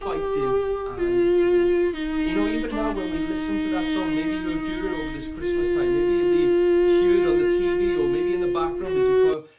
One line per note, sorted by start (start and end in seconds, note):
0.01 0.97 G4
0.97 1.93 F4
1.93 2.67 D#4
2.71 2.95 D4
2.95 5.41 D#4
5.41 8.85 F4
8.85 9.34 F#4